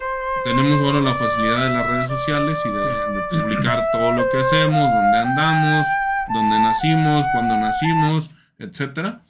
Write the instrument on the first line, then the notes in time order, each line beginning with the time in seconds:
flute
0.00 C5
1.03 D5
1.55 E5
2.08 D5
3.66 E5
4.17 C5
4.71 F5
5.22 G5
6.28 A5
6.78 F#5
7.82 A5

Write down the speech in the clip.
Tenemos ahora la facilidad de las redes sociales y de, Sí. de publicar todo lo que hacemos, dónde andamos, dónde nacimos, cuándo nacimos, etcétera.